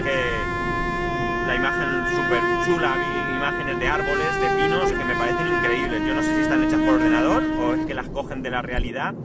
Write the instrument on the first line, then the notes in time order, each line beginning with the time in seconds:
cello
0.00 F4
3.93 G4
4.92 F4
5.88 D#4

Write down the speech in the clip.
que la imagen súper chula, imágenes de árboles, de pinos, que me parecen increíbles. Yo no sé si están hechas por ordenador o es que las cogen de la realidad